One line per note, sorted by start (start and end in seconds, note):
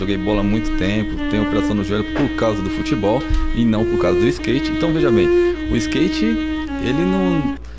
0.00 1.17 D#4
1.17 1.75 D4
1.75 3.76 D#4
3.76 4.34 F4
4.39 4.96 D#4
4.96 5.53 F4
5.53 6.67 D#4
6.67 7.54 C#4